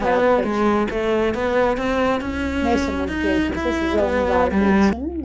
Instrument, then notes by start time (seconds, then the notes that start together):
cello
0.00 B3
0.43 G#3
0.90 A3
1.34 B3
1.77 C4
2.21 C#4
3.08 D#4
3.55 E4
3.98 B3
4.51 G3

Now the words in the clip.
hayat pek ne yaşamanız gerekirse size onu verdiği için